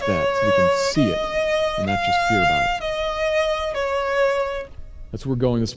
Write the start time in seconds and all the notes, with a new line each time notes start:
0.00 C#5
0.94 D#5
1.86 F5
2.80 D#5
3.74 C#5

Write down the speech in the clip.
that so we can see it and not just hear about it. That's where we're going this